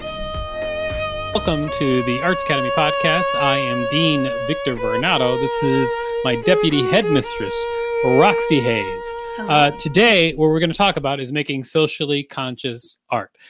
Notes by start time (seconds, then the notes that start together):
0.00 D#5
1.67 C#5
4.77 B4
5.03 A#4
6.42 G#4
6.72 F#4
7.01 G#4
7.23 A#4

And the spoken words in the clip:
Welcome to the Arts Academy podcast. I am Dean Victor Varnado. This is my deputy headmistress, Roxy Hayes. Uh, today, what we're going to talk about is making socially conscious art.